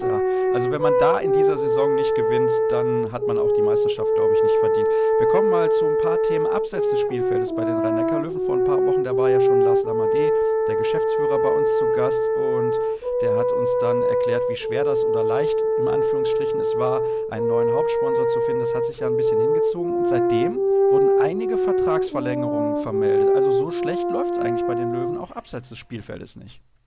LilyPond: \new Staff \with { instrumentName = "horn" } { \time 4/4 \tempo 4 = 76 fis'4 b'8 g'8 a'2 | gis'4 a'2.~ | a'8 gis'8 fis'8 e'4 fis'4 g'8~ | g'8 a'2.~ a'8~ |
a'8 b'2 a'4.~ | a'2 ais'2 | a'4 f'4 g'4 fis'4 | d'4 g'4 f'2 | }